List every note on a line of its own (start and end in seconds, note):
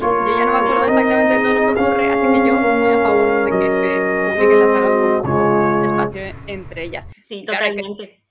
0.00 0.87 A#3
0.00 0.87 F4
0.00 1.29 A#4
0.00 0.87 C#5
0.87 1.74 C4
0.87 1.75 D#4
0.87 1.74 D#5
1.29 2.60 G#4
1.76 4.36 C#4
1.76 2.21 C#4
1.76 3.50 F5
2.21 2.61 C4
2.60 3.04 A#3
2.60 4.34 A#4
3.04 3.48 G#3
3.50 4.35 F#3
3.50 5.24 D#5
4.35 5.22 G#3
4.35 5.23 C4
4.35 4.81 G#4
4.81 5.23 F#4
5.23 6.10 C#3
5.23 6.12 G#3
5.23 6.10 F4
5.23 6.11 C#5